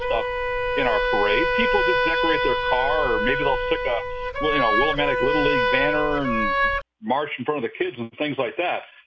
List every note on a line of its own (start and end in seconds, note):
0.00 4.33 B4
4.34 4.96 C#5
4.97 6.21 B4
6.23 6.82 C#5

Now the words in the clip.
stuff in our parade. People just decorate their car, or maybe they'll stick a you know Willimantic Little League banner and march in front of the kids and things like that.